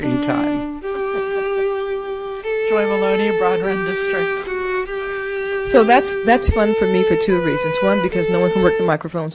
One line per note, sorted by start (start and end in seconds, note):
0.01 0.81 D4
0.81 2.43 G4
2.43 3.63 A4
3.63 4.44 G4
4.46 4.86 F#4
4.86 6.48 G4
6.50 7.28 A4
7.28 8.09 B4
8.10 8.91 A4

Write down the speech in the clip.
anytime. Joy Maloney, Broad Run District. So that's that's fun for me for two reasons. One, because no one can work the microphones